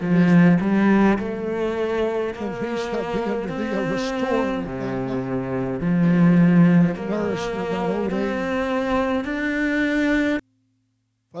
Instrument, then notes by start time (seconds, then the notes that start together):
cello
0.00 F3
0.60 G3
1.18 A3
2.33 A#3
3.48 C4
4.64 C3
5.80 F3
6.95 A#3
8.10 C4
9.24 D4